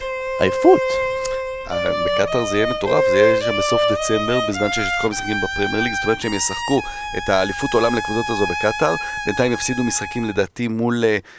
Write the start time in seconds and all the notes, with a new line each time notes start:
0.00 C5
1.71 D5
2.27 D#5
2.85 C5
3.41 D5
3.96 D#5
4.53 F5
5.10 G5
6.22 A#5
6.78 G#5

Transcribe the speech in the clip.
עייפות. אה, בקטאר זה יהיה מטורף, זה יהיה שם בסוף דצמבר, בזמן שיש את כל המשחקים בפרמייר ליג, זאת אומרת שהם ישחקו את האליפות עולם לקבוצות הזו בקטאר, בינתיים יפסידו משחקים לדעתי מול, אה,